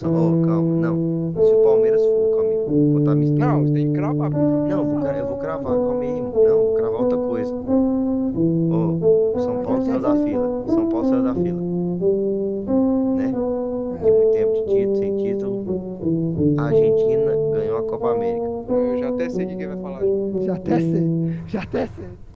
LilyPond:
\new Staff \with { instrumentName = "tuba" } { \time 4/4 \tempo 4 = 90 e2 a2 | d2~ d8 d'4 cis'8~ | cis'8 b4 a4 b4 c'8~ | c'8 e4 a8 b8 c'8 d'8 b8 |
e'8 c'8 f4 g4 c'4 | b4 a4 g4. fis8 | e8 d8 a2 ais4 | b4 fis4 g8 fis8 e4 | }